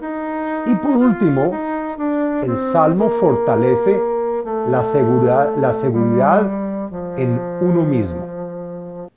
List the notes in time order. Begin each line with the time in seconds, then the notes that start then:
0.00 D#4
0.99 F4
1.50 D#4
1.97 D4
2.46 C4
2.97 A#3
4.44 A3
5.92 G3
6.90 F3